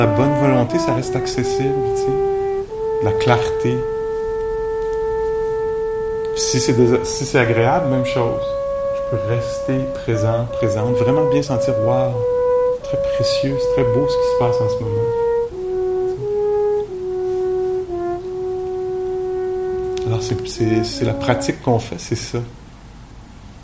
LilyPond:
\new Staff \with { instrumentName = "horn" } { \time 4/4 \tempo 4 = 89 d'4 e'8 fis'8 g'2 | a'1~ | a'2. cis''4~ | cis''2. d''8 cis''8 |
b'4 cis''4 b'4 cis''4 | b'2 ais'4 fis'4 | gis'4 fis'4. f'8 fis'4~ | fis'2~ fis'8 f'8 cis'4 | }